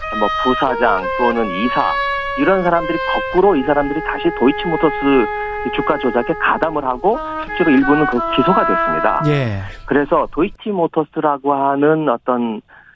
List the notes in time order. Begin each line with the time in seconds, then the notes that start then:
0.00 D#5
0.67 A#4
1.01 C5
1.34 C#5
2.74 C5
3.41 G#4
7.11 D#4
7.48 G#4
7.81 F#4
8.15 E4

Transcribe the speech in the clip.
뭐 부사장 또는 이사 이런 사람들이 거꾸로 이 사람들이 다시 도이치모터스 주가 조작에 가담을 하고 실제로 일부는 그 기소가 됐습니다. 예. 그래서 도이치 모터스라고 하는 어떤